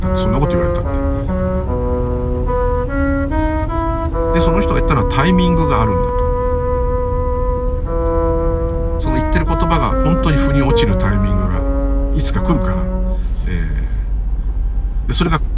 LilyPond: \new Staff \with { instrumentName = "bassoon" } { \time 4/4 \tempo 4 = 146 fis4 f4 cis4 fis4 | b,2 b4 cis'4 | dis'4 e'4 e2 | b1~ |
b2. e4~ | e2 dis'4 e'4 | c'4 cis'4 ais8 fis8 gis4 | cis2 fis2 | }